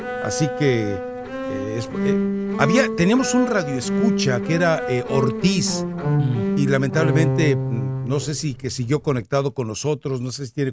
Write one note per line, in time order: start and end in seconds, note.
0.00 1.26 B3
1.27 1.90 C4
1.91 2.53 G3
2.53 3.16 A3
3.18 3.81 B3
3.82 4.45 G3
4.45 4.74 C4
4.74 5.06 B3
5.08 5.39 A3
5.39 5.68 G3
5.68 5.99 F3
6.01 6.33 D3
6.33 6.94 G3
6.94 8.20 C3